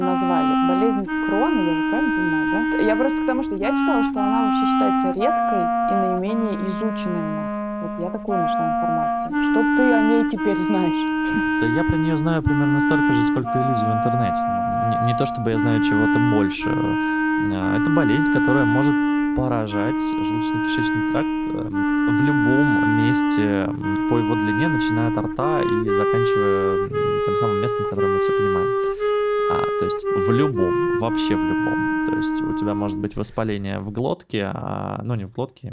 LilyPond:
\new Staff \with { instrumentName = "clarinet" } { \time 4/4 \tempo 4 = 58 c'4 dis'2~ dis'8 cis'8 | c'4 ais4 gis2 | ais4 d'4 dis'2 | d'4 ais2 d'4 |
dis'4 d'2 dis'4~ | dis'4 d'2 dis'4~ | dis'8 f'8 g'4 gis'4 g'4 | gis'4 g'8 f'8 dis'2 | }